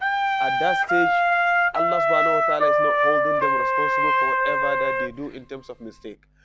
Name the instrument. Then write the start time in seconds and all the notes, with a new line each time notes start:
trumpet
0.00 G5
0.87 F5
1.74 E5
2.59 D5
3.41 C5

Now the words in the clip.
At that stage, Allah subhanahu wa ta'ala is not holding them responsible for whatever that they do in terms of mistake.